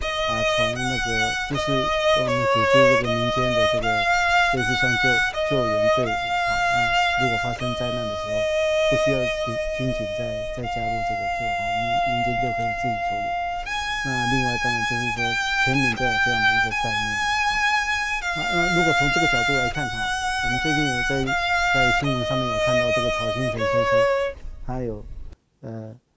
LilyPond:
\new Staff \with { instrumentName = "violin" } { \time 4/4 \tempo 4 = 79 dis''4 fis''4 dis''4 cis''4 | dis''4 f''4 fis''4 dis''4 | f''2 dis''2~ | dis''2 f''2~ |
f''2 gis''2 | g''8. gis''16 g''4 gis''2 | f''2 fis''2 | f''4 dis''2 cis''4 | }